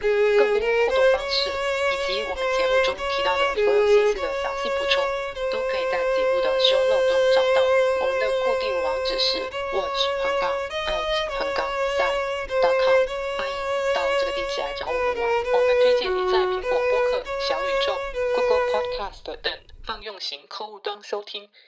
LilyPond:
\new Staff \with { instrumentName = "violin" } { \time 4/4 \tempo 4 = 101 gis'4 ais'8 c''8 cis''2 | c''4 cis''4 gis'4 cis''4~ | cis''4 c''2.~ | c''1 |
cis''2 dis''4 cis''4~ | cis''4 c''4 cis''2~ | cis''4 b'8 ais'8 b'4 fis'4 | b'4 cis''4. b'4. | }